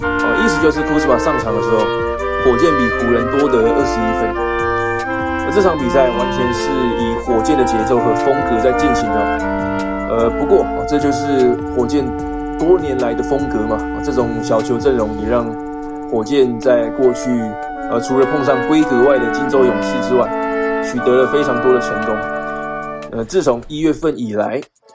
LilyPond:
<<
  \new Staff \with { instrumentName = "flute" } { \time 4/4 \tempo 4 = 83 ais'4. c''8 d''2 | dis''4 f''4 g''2 | a''2 g''4 f''4~ | f''4 e''4. f''4. |
fis''1~ | fis''2.~ fis''8 e''8 | fis''2. e''4~ | e''4 d''2. | }
  \new Staff \with { instrumentName = "oboe" } { \time 4/4 f'4 g'8 a'8 ais'4 d''4~ | d''8 c''16 ais'16 a'4 d''4 c''4~ | c''2~ c''8 ais'8 a'4 | d''8 c''8 ais'4 a'2~ |
a'1~ | a'1~ | a'4 cis''4 fis'4 b'4 | a'4 fis'2. | }
  \new Staff \with { instrumentName = "clarinet" } { \time 4/4 d'4 dis'4 f'4 g'4~ | g'4 f'2 e'4 | f'2 e'4 f'8 e'8 | d'2 cis'4 d'4~ |
d'1~ | d'1~ | d'4 cis'4 d'2 | cis'4 a2. | }
  \new Staff \with { instrumentName = "bassoon" } { \time 4/4 ais4 dis4 ais4 b4 | c'4 d'8 c'8 ais4 c'4 | f8 g8 a8 ais8 c'4 d'8 c'8 | ais8 a8 g4 a4 d4~ |
d1~ | d2. d'4~ | d'8 cis'8 b8 ais8 b8 a8 g4 | a4 d2. | }
>>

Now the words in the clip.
哦，意思就是 Kuzma 上场的时候，火箭比湖人多得二十一分。而这场比赛完全是以火箭的节奏和风格在进行的，呃，不过啊，这就是火箭多年来的风格嘛，这种小球阵容也让火箭在过去呃，除了碰上规格外的金州勇士之外，取得了非常多的成功。呃，自从一月份以来，